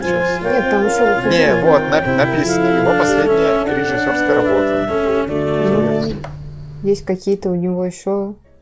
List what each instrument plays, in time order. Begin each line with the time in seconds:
0.00 tuba F3, cello F4, horn C5, clarinet G#5
0.42 tuba A#3, horn C#5, clarinet G5
0.61 tuba C4, horn C5
0.81 tuba C#4, horn A#4, clarinet F5
1.22 tuba C4, horn C5, clarinet G#5
1.43 tuba A#3, horn C#5
1.63 tuba C4, horn A#4, clarinet G5
1.85 horn C#5
2.03 tuba C3, cello E4, horn C5
2.24 horn A#4
2.42 tuba F3, horn A4, clarinet F5
2.86 cello D4
3.06 tuba G3
3.24 tuba A3, cello C#4, clarinet E5
3.63 tuba D4, cello D4, clarinet F#5
3.87 tuba C#4
4.05 tuba B3, horn B4
4.26 tuba A3
4.44 tuba G3, clarinet E5
4.86 tuba A3, cello C#4, horn A4
5.05 horn G4
5.27 tuba D3, cello A3, horn F#4, clarinet D5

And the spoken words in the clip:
Сейчас я... Нет, там еще выходили. Не, вот, него. нап- написано его последняя режиссерская работа. Всё Ну, есть какие-то у него еще